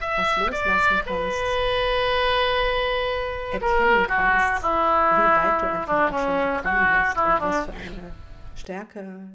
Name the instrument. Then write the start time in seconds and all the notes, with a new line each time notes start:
oboe
0.00 E5
0.51 D5
1.06 B4
3.61 A#4
4.08 F#4
4.62 E4
5.87 D4
6.10 C#4
6.64 F#4
7.15 E4
7.39 D4